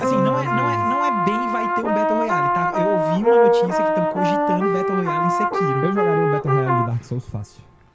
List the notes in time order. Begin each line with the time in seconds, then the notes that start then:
0.00 C4
0.45 F4
1.85 D#4
2.29 F4
2.73 D#4
3.22 A#3
3.69 D#4
4.15 D4
4.60 G4
5.06 F4
5.53 G4
5.96 G#4
6.47 G4
6.67 F4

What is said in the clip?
Assim, não é, não, é, não é bem vai ter um Battle Royale, tá? Eu ouvi uma notícia que estão cogitando Battle Royale em Sekiro. Eu jogaria um Battle Royale de Dark Souls fácil.